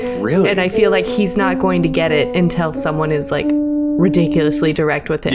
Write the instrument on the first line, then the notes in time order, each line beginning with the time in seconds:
tuba
0.00 B3
0.33 G3
0.72 A3
1.05 B3
1.38 C4
2.06 B3
2.74 C#4
3.40 D4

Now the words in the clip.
Really? And I feel like he's not going to get it until someone is like ridiculously direct with him.